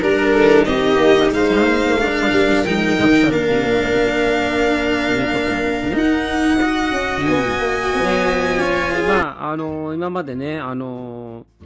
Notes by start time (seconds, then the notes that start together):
0.00 G3 D4 A#4
0.32 A4
0.64 C4 D#4 G4 D#5
0.96 A#3
1.29 G#3 C5 F5
1.99 D4 A#4
2.32 G3
2.63 F3 D#4 G5
2.98 D#3
3.29 A#3 D4 F5
5.92 D#4 F#5
6.61 F#4 D#5
6.91 C#4
7.25 B3 G#5
7.59 A#3
7.93 B3
8.58 C#4 F4 C#5
8.91 G#4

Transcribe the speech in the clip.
えーまあ、産業組織心理学者っていうのが出てきたということなんですね。うん。で、まあ、あの、今までね、あの、